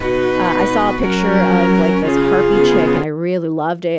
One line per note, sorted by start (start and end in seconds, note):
0.00 1.01 B2
0.00 0.99 D#4
0.00 2.03 F#4
0.00 1.00 B4
1.01 2.02 F#3
1.01 2.52 C#4
1.01 2.04 A#4
2.02 3.04 C#3
2.02 3.04 F4
2.02 3.04 G#4
2.52 3.03 B3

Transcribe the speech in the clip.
uh, I saw a picture of like this harpy chick and I really loved it